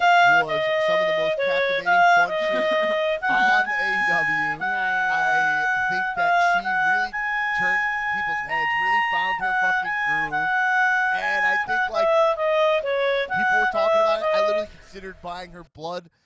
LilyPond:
\new Staff \with { instrumentName = "clarinet" } { \time 4/4 \tempo 4 = 131 f''4 dis''2 cis''4 | f''4 dis''2 fis''4 | gis''2 fis''2~ | fis''4. f''4 fis''4 gis''8~ |
gis''2~ gis''8 ais''4.~ | ais''8 fis''4 gis''4 fis''4.~ | fis''8 gis''4 fis''8 e''4 dis''4 | cis''4 fis''4 e''4 dis''4 | }